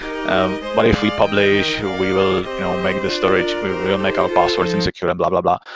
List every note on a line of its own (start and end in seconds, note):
0.00 0.60 D#4
0.00 0.61 G4
0.00 0.61 A#4
0.00 0.90 D#5
0.60 1.19 G#3
0.60 1.22 G#4
0.60 0.91 C5
0.90 1.22 D5
0.90 1.20 F5
1.19 1.81 D#3
1.19 2.15 A#4
1.19 1.83 D#5
1.19 1.81 G5
1.81 2.43 A#3
1.81 2.44 D5
1.81 2.42 F5
2.16 2.43 G#4
2.42 3.05 C4
2.42 3.04 G4
2.42 3.36 C5
2.42 3.03 D#5
3.05 3.67 D4
3.05 3.66 F4
3.05 3.67 D5
3.36 3.97 A#4
3.66 4.29 D#4
3.66 4.26 G4
3.66 4.88 C5
3.98 4.12 A4
4.12 4.27 G4
4.26 4.57 F4
4.26 4.58 F4
4.26 4.88 A4
4.58 4.88 F3
4.58 4.88 D#4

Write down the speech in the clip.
um, but if we publish we will you know make the storage we will make our passwords insecure and blah blah blah.